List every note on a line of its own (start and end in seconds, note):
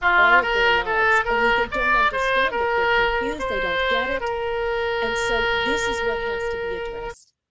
0.01 0.42 F4
0.42 0.84 A#4
0.85 1.24 A4
1.24 1.66 A#4
1.71 2.12 D5
2.12 2.51 C5
2.51 3.35 A#4
3.39 4.20 C5
4.20 7.13 A#4